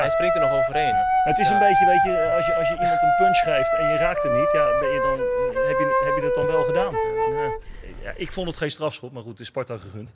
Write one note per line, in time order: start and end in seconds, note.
0.00 0.69 E5
0.70 1.38 F#5
1.38 2.06 G5
2.06 2.75 E5
2.76 3.44 F5
3.44 4.13 E5
4.13 4.82 D5
4.82 5.16 C5
5.17 5.51 B4
5.54 6.20 C5
6.20 6.89 B4
6.92 7.61 A4